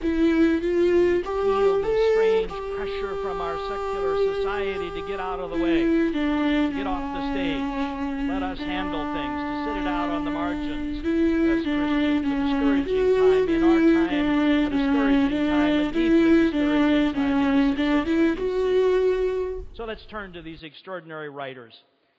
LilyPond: \new Staff \with { instrumentName = "viola" } { \time 4/4 \tempo 4 = 98 e'4 f'4 g'4 a'4 | g'1~ | g'4 e'4 d'4 cis'4~ | cis'2 d'2~ |
d'2 e'4 d'4 | cis'4 fis'4 e'4 d'4 | cis'4 d'4 e'4 d'4 | cis'4 d'8 e'8 fis'2 | }